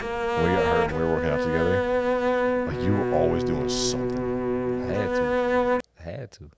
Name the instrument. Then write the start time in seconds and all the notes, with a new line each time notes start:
cello
0.00 A#3
0.90 B3
2.70 B2
4.94 B3